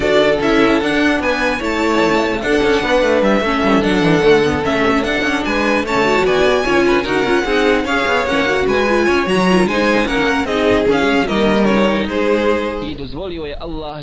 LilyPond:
<<
  \new Staff \with { instrumentName = "violin" } { \time 4/4 \tempo 4 = 149 d''4 e''4 fis''4 gis''4 | a''2 fis''2 | e''4. fis''2 e''8~ | e''8 fis''4 gis''4 a''4 gis''8~ |
gis''4. fis''2 f''8~ | f''8 fis''4 gis''4. ais''4 | gis''4 fis''4 dis''4 f''4 | dis''4 cis''4 c''2 | }
  \new Staff \with { instrumentName = "violin" } { \time 4/4 a'2. b'4 | cis''2 a'4 b'4~ | b'8 a'2.~ a'8~ | a'4. b'4 cis''4 d''8~ |
d''8 cis''8 b'8 ais'4 gis'4 cis''8~ | cis''4. b'4 cis''4. | c''4 ais'4 gis'2 | ais'2 gis'2 | }
  \new Staff \with { instrumentName = "viola" } { \time 4/4 fis'4 e'4 d'2 | e'2 d'2~ | d'8 cis'4 d'4 a8 b8 cis'8~ | cis'8 d'2 cis'8 fis'4~ |
fis'8 f'4 fis'8 f'8 dis'4 gis'8~ | gis'8 cis'8 fis'4 f'4 fis'8 f'8 | dis'4 cis'4 dis'4 cis'4 | ais4 dis'2. | }
  \new Staff \with { instrumentName = "cello" } { \time 4/4 d'4 cis'4 d'4 b4 | a2 d'8 cis'8 b8 a8 | g8 a8 g8 fis8 e8 d4 a8~ | a8 d'8 cis'8 gis4 a4 b8~ |
b8 cis'4 dis'8 cis'8 c'4 cis'8 | b8 ais4 gis4 cis'8 fis4 | gis4 ais4 c'4 cis'4 | g2 gis2 | }
>>